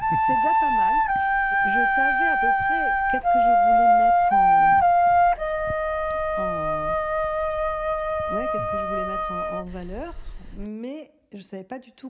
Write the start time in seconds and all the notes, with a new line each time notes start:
0.00 A5
1.07 G5
3.22 F5
4.30 G5
4.81 F5
5.37 D#5